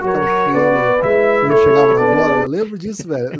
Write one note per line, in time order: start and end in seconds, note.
0.00 0.51 F#3
0.00 0.98 F#4
0.00 0.51 A#4
0.00 0.53 C#5
0.51 1.03 B3
0.51 1.48 B4
0.51 1.02 D5
1.01 1.49 G#3
1.01 1.98 E4
1.01 1.49 E5
1.49 1.97 A3
1.49 2.23 A4
1.49 1.97 C#5
1.97 2.46 B3
1.97 2.47 D4
1.97 2.46 D5
2.23 2.47 G#4